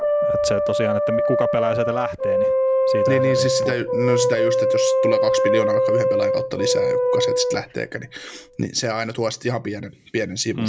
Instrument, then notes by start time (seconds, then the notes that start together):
horn
0.00 D5
2.19 C5
3.85 B4
4.35 C5
6.56 B4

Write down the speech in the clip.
että se tosiaan, että kuka pelaaja sieltä lähtee, niin siitä niin, niin siis sitä, no sitä just, että jos tulee kaksi miljoonaa vaikka yhden pelaajan kautta lisää, ja kuka sieltä sitten lähteekään, niin, niin se aina tuo sitten ihan pienen, pienen sivun mm.